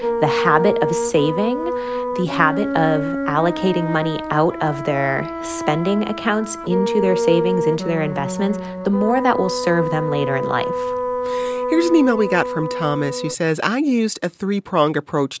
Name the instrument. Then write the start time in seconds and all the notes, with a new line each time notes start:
bassoon
0.00 A#3
1.14 B3
2.25 C#4
3.34 D#4
4.47 E4
6.69 A#3
7.77 F#3
8.90 B3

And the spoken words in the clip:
the habit of saving, the habit of allocating money out of their spending accounts into their savings, into their investments, the more that will serve them later in life. Here's an email we got from Thomas who says, I used a three pronged approach